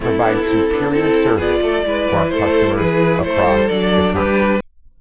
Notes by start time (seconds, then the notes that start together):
0.00 A3 C4 E4 A4
0.21 B3 D4
0.43 C4 E4
0.71 B3 D4
0.92 C4 E4 A4
1.37 B3 F4 G#4 D5
1.61 A3 A4
1.84 G#3 E4 B4
2.12 E3
2.28 A3 A4 C5
2.75 E3 G#4 B4
3.23 A3 A4 C5
3.46 G3
3.69 F#3 D4 D5
4.13 G3 G4 B4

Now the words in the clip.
provide superior service to our customers across the country.